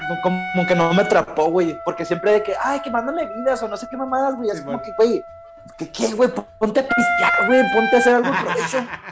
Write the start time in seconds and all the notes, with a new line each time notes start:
0.00 F#5
1.23 E5
6.88 F5
7.49 G5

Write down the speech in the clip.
Como que no me atrapó, güey. Porque siempre de que, ay, que mándame vidas o no sé qué mamadas, güey. Es como que, güey, ¿Qué, qué, güey? Ponte a pistear, güey. Ponte a hacer algo provecho.